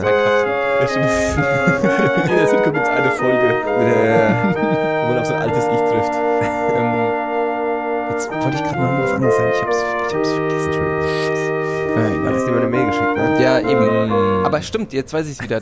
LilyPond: <<
  \new Staff \with { instrumentName = "trumpet" } { \time 4/4 \tempo 4 = 132 fis''4 f''4 dis''4 f''4 | fis''4 gis''8 fis''8 f''4 dis''4 | f''2 g''2 | f''1~ |
f''2~ f''16 g''4 f''8.~ | f''16 dis''4 d''4 dis''4.~ dis''16~ | dis''1 | f''4 g''4 f''8 dis''8 cis''4 | }
  \new Staff \with { instrumentName = "horn" } { \time 4/4 c''4 cis''4 dis''4 cis''4~ | cis''4 b'4 ais'8 gis'8 fis'4 | b'4 ais'2.~ | ais'1~ |
ais'2.~ ais'16 a'8 b'16~ | b'16 c''4 ais'2~ ais'8.~ | ais'2. c''4 | ais'2 c''4 ais'4 | }
  \new Staff \with { instrumentName = "trombone" } { \time 4/4 gis'1 | cis'4 dis'4 d'4 dis'4~ | dis'4 d'4 dis'2 | d'1~ |
d'2~ d'16 dis'8 d'8 c'8.~ | c'16 f'2 g'4.~ g'16~ | g'1 | f'4 dis'4 c'4 f'4 | }
  \new Staff \with { instrumentName = "tuba" } { \time 4/4 gis4 cis'4 c'4 cis'8 c'8 | ais4 gis4 ais4 b8 ais8 | gis4 ais4 dis2 | ais1~ |
ais2~ ais16 dis4 f8 g16~ | g16 a4 ais4 dis4.~ dis16~ | dis2 dis'4 c'4 | d'4 dis'4 a4 ais4 | }
>>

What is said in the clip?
Die Zeitkapsel. Ja, stimmt. In jeder Sitcom gibt's eine Folge, Mit der, wo man auf so ein altes Ich trifft. ähm, jetzt wollte ich gerade noch irgendwas anderes sagen. Ich hab's, ich hab's vergessen. Entschuldigung. Scheiße. Na, egal. Hättest du dir mal eine Mail geschickt, ne? Ja, eben. Mm. Aber stimmt, jetzt weiß ich es wieder.